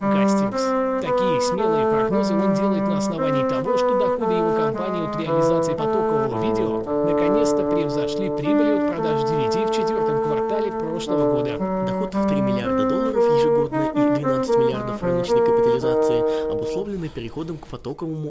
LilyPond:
\new Staff \with { instrumentName = "bassoon" } { \time 4/4 \tempo 4 = 114 g4 c'4 b4 a4 | g2 c'4 b4 | a4 gis4 e4 a4 | a,4 d2. |
d'4 a2.~ | a4 d4 fis4 g4 | c'4 ais4 dis'8 d'8 c'8 ais8 | gis8 f8 ais4 dis2 | }